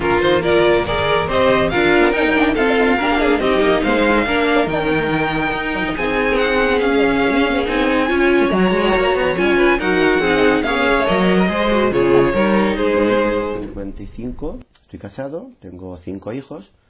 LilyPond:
<<
  \new Staff \with { instrumentName = "violin" } { \time 4/4 \tempo 4 = 141 ais'8 c''8 d''4 ais'4 dis''4 | f''4 g''4 f''2 | dis''4 f''2 g''4~ | g''2 gis''4 fis''4 |
f''2 gis''2 | ais''2 gis''4 fis''4~ | fis''4 f''4 dis''2 | cis''2 c''2 | }
  \new Staff \with { instrumentName = "violin" } { \time 4/4 f'4 ais'4 d''4 c''4 | ais'2 a'4 ais'8 gis'8 | g'4 c''4 ais'2~ | ais'2 gis'2~ |
gis'2. cis''4~ | cis''2~ cis''8 b'8 ais'4 | gis'4 cis''4.~ cis''16 ais'16 c''4 | gis'4 ais'4 gis'2 | }
  \new Staff \with { instrumentName = "viola" } { \time 4/4 d'8 dis'8 f'4 gis'4 g'4 | f'4 dis'8 d'8 c'4 d'4 | dis'2 d'4 dis'4~ | dis'1 |
cis'2 dis'4 f'4 | fis'2 f'4 fis'4 | dis'4 gis'4 ais'4 gis'8 fis'8 | f'4 dis'2. | }
  \new Staff \with { instrumentName = "cello" } { \time 4/4 ais2. c'4 | d'4 dis'4 f'4 ais4 | c'8 ais8 gis4 ais4 dis4~ | dis4 dis'4 c'2 |
cis'2 c'4 cis'4 | fis8 gis8 ais8 b8 cis'4 dis'4 | c'4 cis'4 fis4 gis4 | cis4 g4 gis2 | }
>>